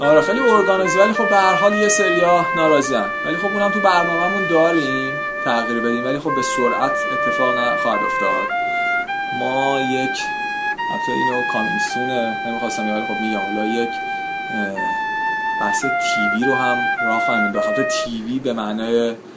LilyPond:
\new Staff \with { instrumentName = "trumpet" } { \time 4/4 \tempo 4 = 106 ais'4. c''8 d''4 dis''4 | c''4 d''2.~ | d''2. c''4 | d''2 c''4 f''4 |
g''2 gis''4 ais''4 | gis''4 g''2.~ | g''2 a''2 | f''4 g''4 f''4 dis''4 | }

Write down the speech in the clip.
آره خیلی ارگانایز ولی خب به هر حال یه سریا ناراضیان ولی خب اونم تو برنامه‌مون داریم تغییر بدیم. ولی خب به سرعت اتفاق نخواهد افتاد. ما یک البته اینو coming soon ه نمی‌خواستم ولی خب میگم حالا یک بحث TV رو هم راه خواهیم انداخت. TV به معنای